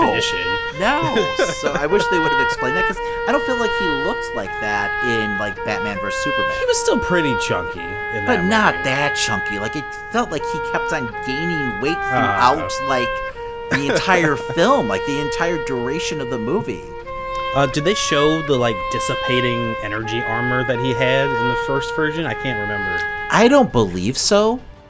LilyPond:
\new Staff \with { instrumentName = "oboe" } { \time 4/4 \tempo 4 = 81 ais'4 c''4. ais'4 a'8 | ais'2 gis'4. ais'8 | c''4 ais'4. gis'4.~ | gis'2 ais'4 gis'4 |
g'4 c''4 ais'2~ | ais'2. c''4 | cis''4 c''2 gis'4 | ais'2 gis'2 | }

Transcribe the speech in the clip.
definition. No. so I wish they would have explained that because I don't feel like he looked like that in like Batman vs Superman. He was still pretty chunky in that but not movie. that chunky. Like it felt like he kept on gaining weight Ah. throughout like the entire film, like the entire duration of the movie. Uh, did they show the like dissipating energy armor that he had in the first version? I can't remember. I don't believe so.